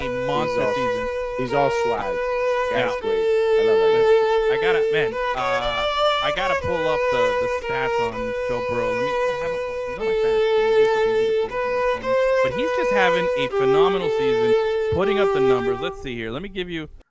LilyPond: \new Staff \with { instrumentName = "violin" } { \time 4/4 \tempo 4 = 120 b'2. ais'4 | b'2 a'2~ | a'2~ a'16 b'8 cis''8 d''8.~ | d''8. cis''8 b'2 ais'8.~ |
ais'16 b'2.~ b'8. | a'2. b'4 | c''4 b'2 g'4 | a'2 g'2 | }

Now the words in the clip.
a He's monster season. He's all swag. He's great. I love that guy. I gotta, man. Uh, I gotta pull up the the stats on Joe Burrow. Let me. I haven't. Wait, he's on my fantasy team. Maybe it's so easy to pull up on my phone here. But he's just having a phenomenal season, putting up the numbers. Let's see here. Let me give you